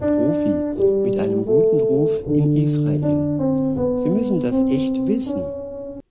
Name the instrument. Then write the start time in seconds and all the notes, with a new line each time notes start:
tuba
0.00 D4
0.77 G3
1.46 A3
2.26 D3
3.01 D4
3.38 C4
3.76 B3
4.51 C4
5.26 C#4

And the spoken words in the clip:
Profi mit einem guten Ruf in Israel. Sie müssen das echt wissen.